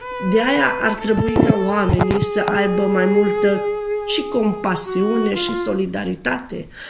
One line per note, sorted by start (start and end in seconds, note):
0.00 0.97 B4
0.99 1.95 A4
1.95 4.85 G#4
4.85 5.33 F#4
5.34 5.82 F4